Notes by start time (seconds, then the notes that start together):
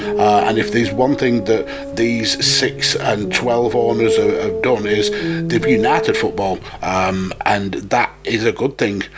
0.00 G#3
0.82 C#4
2.40 C#3
3.21 F#3
3.63 G#3
4.01 A3
4.81 G#3
5.19 E3
5.60 A3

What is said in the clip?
Uh, and if there's one thing that these six and twelve owners have, have done is they've united football, um, and that is a good thing.